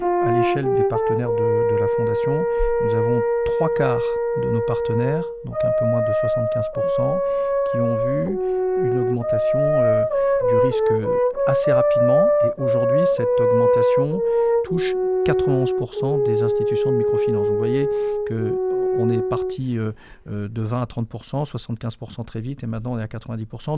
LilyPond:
\new Staff \with { instrumentName = "horn" } { \time 4/4 \tempo 4 = 98 f'4 g'8 a'8 ais'2~ | ais'1~ | ais'4 dis''2 cis''4~ | cis''4. fis'4. dis''4~ |
dis''8 cis''8 b'8 a'8 b'8 cis''8 d''4~ | d''8 cis''4 b'4. ais'4 | fis'2 gis'2~ | gis'2 fis'2 | }